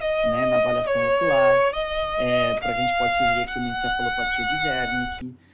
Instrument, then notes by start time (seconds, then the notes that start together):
violin
0.00 D#5
0.86 C#5
1.73 D#5
2.61 F5
3.46 F#5